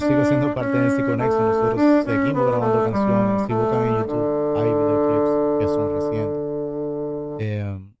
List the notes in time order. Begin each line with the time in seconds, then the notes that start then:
0.00 D4
0.59 C#4
1.18 A3
1.75 D4
2.05 C#4
2.33 B3
2.59 A3
2.92 G3
3.48 A3
4.05 D3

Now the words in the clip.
sigo siendo parte de NC Connection. Nosotros seguimos grabando canciones. Si buscan en YouTube, hay videoclips que son recientes. Eh,